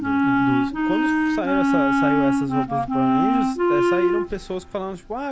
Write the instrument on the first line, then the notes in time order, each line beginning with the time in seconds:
clarinet
0.00 C#4
0.71 D#4
1.42 C#4
2.47 C4
2.67 A#3
2.87 C4
3.55 F4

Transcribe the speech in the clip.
do- do- É, dos. Quando saíram essa, saiu essas roupas do Power Rangers, é, saíram pessoas que falaram, tipo, ah,